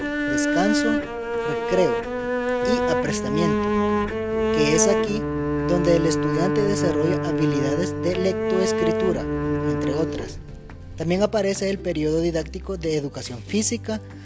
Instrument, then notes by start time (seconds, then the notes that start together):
cello
0.00 D4
1.03 A#3
2.03 B3
3.06 G#3
4.09 A3
5.07 D3
8.13 A3
9.16 D3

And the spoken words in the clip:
descanso, recreo y aprestamiento, que es aquí donde el estudiante desarrolla habilidades de lectoescritura, entre otras. También aparece el periodo didáctico de educación física,